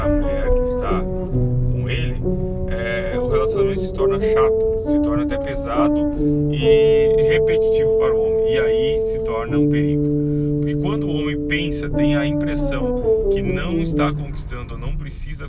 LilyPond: \new Staff \with { instrumentName = "tuba" } { \time 4/4 \tempo 4 = 136 d'8 cis'8 b4 fis4 b,4~ | b,4 fis2 b8 a8 | g8 fis8 g8 a4. d'4 | cis'4 d'4 d4 a4~ |
a1~ | a4. d2~ d8~ | d2. d'4~ | d'8 cis'8 b8 a8 g8 fis8 e8 d8 | }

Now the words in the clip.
a mulher que está com ele, é, o relacionamento se torna chato, se torna até pesado e repetitivo para o homem. E aí se torna um perigo. Porque quando o homem pensa, tem a impressão que não está conquistando, não precisa